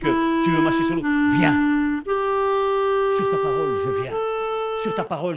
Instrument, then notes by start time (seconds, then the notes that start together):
clarinet
0.02 E4
1.00 D4
2.05 G4
4.07 A4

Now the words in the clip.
que tu veux marcher sur l'eau. Viens. Sur ta parole, je viens. Sur ta parole,